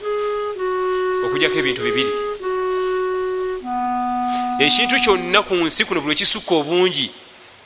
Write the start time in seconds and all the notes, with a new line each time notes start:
0.00 G#4
0.55 F#4
1.76 G#4
2.39 F#4
3.60 B3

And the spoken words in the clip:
Okujjako ebintu bibiri ekintu kyonna ku nsi kuno buli kisukka obungi